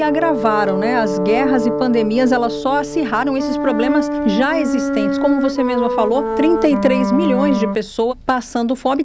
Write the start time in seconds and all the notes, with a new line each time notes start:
0.00 D3
3.36 D4
4.46 C#4
5.55 B3
6.13 A3
6.69 G3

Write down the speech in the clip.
agravaram, né? As guerras e pandemias, elas só acirraram esses problemas já existentes. Como você mesma falou, 33 milhões de pessoas passando fome.